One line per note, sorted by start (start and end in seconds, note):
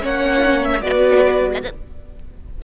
0.00 0.82 A#3
0.00 0.80 C#4
0.00 0.82 C#5
0.00 0.64 F#5
0.64 0.81 E5
0.81 1.62 B3
0.81 1.62 F#4
0.81 1.62 B4
0.81 1.61 D5